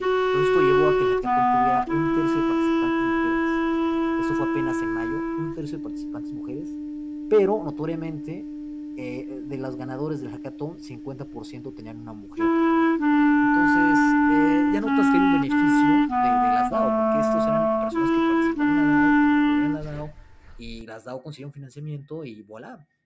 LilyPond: \new Staff \with { instrumentName = "clarinet" } { \time 4/4 \tempo 4 = 97 fis'2 b4 e'4~ | e'1~ | e'4 d'2.~ | d'1~ |
d'1 | e'4 d'2. | cis'4 d'4 b4 a4~ | a4 e'4 d'2 | }